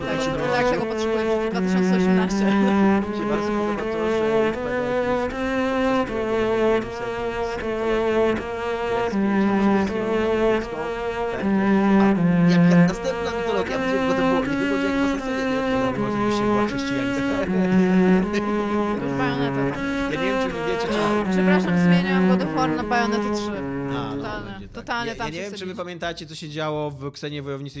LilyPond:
\new Staff \with { instrumentName = "cello" } { \time 4/4 \tempo 4 = 79 c'8 b8 a4 fis4 g4 | gis4 a4 b4 c'4 | a4 ais4 a4 ais4 | g4 a4 ais4 g4 |
f4 ais4 c'4 cis'4 | c'4 gis4 cis'4 fis4 | gis4 cis4 cis'8 c'8 ais8 gis8 | fis8 f8 fis8 dis8 gis4 cis4 | }